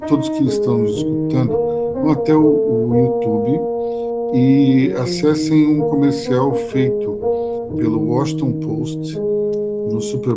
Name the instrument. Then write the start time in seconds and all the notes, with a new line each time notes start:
tuba
0.01 D#4
0.45 G#3
0.95 D#3
1.48 A#3
1.94 C4
2.15 A#3
2.39 A3
2.90 A#3
4.80 F#3
5.04 F3
5.30 D#3
5.77 A#3
6.25 B3
6.49 A#3
6.71 G#3
7.21 A#3
7.69 D#3
9.13 G#3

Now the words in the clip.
todos que estão nos escutando vão até o, o YouTube e acessem um comercial feito pelo Washington Post no Super